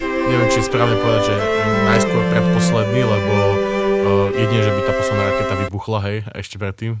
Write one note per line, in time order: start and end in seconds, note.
0.00 0.69 C4
0.00 0.68 E4
0.00 1.37 G4
0.00 0.69 C5
0.69 1.38 B3
0.69 1.38 D4
0.69 1.38 D5
1.37 1.71 A3
1.37 2.76 A4
1.37 2.75 C5
1.37 2.06 E5
1.71 2.06 G3
2.06 2.75 F3
2.06 4.30 D5
2.76 4.31 G3
2.76 5.69 G4
2.76 4.32 B4
4.31 5.69 C4
4.31 5.69 C5
4.31 5.69 E5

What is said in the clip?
neviem, či je správne povedať, že najskôr predposledný, lebo uh, jedine, že by tá posledná raketa vybuchla, hej, ešte predtým.